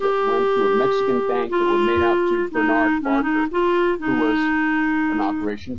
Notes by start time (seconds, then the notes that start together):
0.00 G4
1.49 F4
2.51 D#4
3.01 C#4
3.21 D#4
3.51 F4
3.98 D#4